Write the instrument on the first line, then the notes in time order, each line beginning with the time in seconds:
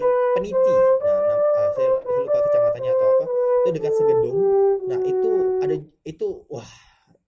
horn
0.00 B4
0.51 C5
1.00 D5
1.75 C5
2.04 B4
2.27 D5
2.77 C5
3.25 B4
3.79 A4
4.29 G4
4.79 F#4